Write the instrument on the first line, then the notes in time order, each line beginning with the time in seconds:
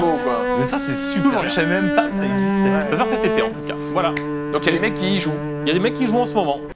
cello
0.00 B3
0.69 C#4
1.42 D4
2.10 G3
2.82 A3
3.51 D3